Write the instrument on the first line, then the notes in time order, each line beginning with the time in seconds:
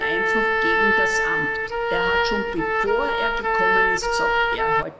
oboe
0.00 A4
1.70 A#4
2.57 A4
2.86 A#4
3.43 A4
4.01 A#4
4.57 A4